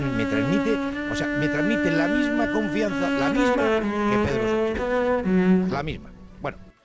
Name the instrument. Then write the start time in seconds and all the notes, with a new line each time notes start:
cello
0.00 C#4
0.93 D4
2.89 C#4
3.35 B3
3.58 A3
3.81 G#3
4.29 A3
4.78 B3
5.24 F#3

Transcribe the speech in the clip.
me transmite, o sea, me transmite la misma confianza, la misma que Pedro Sánchez. La misma. Bueno,